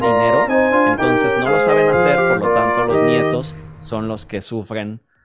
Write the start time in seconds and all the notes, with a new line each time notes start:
0.00 A#3 F4 D5 A#5
0.46 C4 D#4 C5 G#5
0.70 D4 F4
0.97 D#4 G4 A#4 G5
1.21 C#4
1.45 G#3 G#4 C5 F5
1.68 D#5
1.92 F3 F5
2.15 G4
2.42 A#3 F4 A#4 D5
2.88 D#3 G4 D#5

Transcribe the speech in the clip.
dinero, entonces no lo saben hacer, por lo tanto los nietos son los que sufren